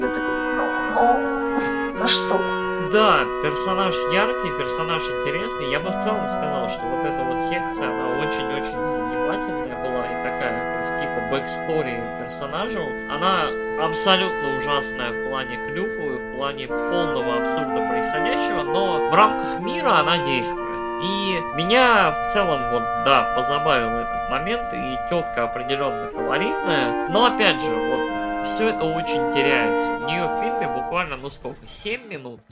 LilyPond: <<
  \new Staff \with { instrumentName = "flute" } { \time 4/4 \tempo 4 = 62 b'4 cis''2 dis''4~ | dis''2 e''4 g''4 | fis''2 e''2~ | e''4 c''2.~ |
c''4~ c''16 d''8 e''8 f''4 g''8.~ | g''16 a''4 ais''4 f''4.~ f''16~ | f''2. g''4~ | g''4 f''2 g''4 | }
  \new Staff \with { instrumentName = "oboe" } { \time 4/4 fis'4. gis'8 ais'4 b'4~ | b'1 | c''4 b'4 gis'2~ | gis'4 a'2.~ |
a'4~ a'16 f'8 g'8 a'4 ais'8.~ | ais'16 c''4 d''2~ d''8.~ | d''2. ais'4 | c''2 ais'2 | }
  \new Staff \with { instrumentName = "clarinet" } { \time 4/4 dis'4 cis'4 fis'2~ | fis'2 b4 e'4~ | e'4 dis'4 b2~ | b4 e'2.~ |
e'4~ e'16 d'8 c'4 f'4 e'16~ | e'16 f'2 ais'4.~ ais'16~ | ais'2~ ais'8 gis'8 g'8 f'8 | dis'2 d'4 ais4 | }
  \new Staff \with { instrumentName = "bassoon" } { \time 4/4 b4 ais4 fis4 b4~ | b2 g8 fis8 e4 | a4 b4 e2~ | e4 a2.~ |
a4~ a16 ais4 a8 d'8 ais8 c'16~ | c'16 f4 ais2~ ais8.~ | ais2. dis'8 d'8 | c'8 ais8 gis4 ais4 dis4 | }
>>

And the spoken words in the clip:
Я такой, ну, ну, за что? Да, персонаж яркий, персонаж интересный. Я бы в целом сказал, что вот эта вот секция, она очень-очень занимательная была и такая, то есть типа backstory персонажу. Она абсолютно ужасная в плане клюквы, в плане полного абсурда происходящего, но в рамках мира она действует. И меня в целом вот, да, позабавил этот момент, и тетка определенно колоритная. Но опять же, вот все это очень теряется. У нее в фильме буквально, ну сколько, 7 минут?